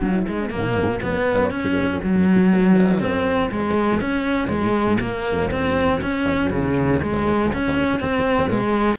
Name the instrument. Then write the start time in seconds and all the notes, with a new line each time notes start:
cello
0.01 F#3
0.27 G#3
0.50 A#3
1.02 B3
1.50 C#4
2.02 F#3
3.00 C4
3.51 G#3
4.00 C#4
4.47 G#3
5.00 A#3
5.50 C4
6.01 C#4
6.50 C#3
7.02 G#3
7.52 C#4
8.00 C4
8.50 G#3